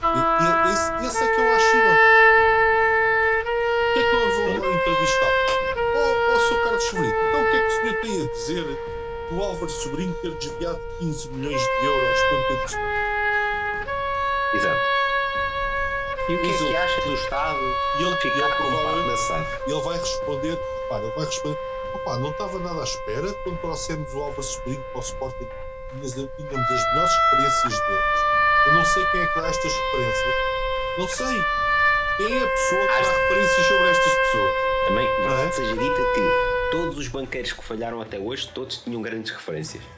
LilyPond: \new Staff \with { instrumentName = "oboe" } { \time 4/4 \tempo 4 = 52 e'4 a'2 ais'4 | c''4 ais'4 a'4 ais'4~ | ais'2 c''4 gis'4 | cis''2 c''4 cis''4~ |
cis''4 c''2.~ | c''2. e''4 | d''4. c''4. d''4 | c''2. b'4 | }